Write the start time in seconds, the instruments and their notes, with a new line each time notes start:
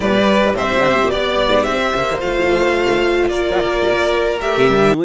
0.00 cello G3, viola G4, violin B4 D5
0.55 cello C4, violin C5 E5
1.10 cello B3, violin D5
1.63 cello C4, violin C5 E5
1.94 cello A#3
2.18 cello A3, viola F4, violin F5
3.28 cello A#3, violin A#4 D5
4.40 cello A3, viola G4, violin E5
4.68 cello G3